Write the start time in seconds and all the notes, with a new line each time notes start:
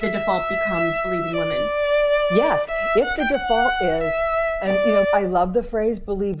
0.00 E5
1.33 D5
2.68 E5
3.01 F#5
3.18 G5
3.33 F#5
4.00 E5
4.66 D5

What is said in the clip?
the default becomes believing women yes if the default is and you know i love the phrase believe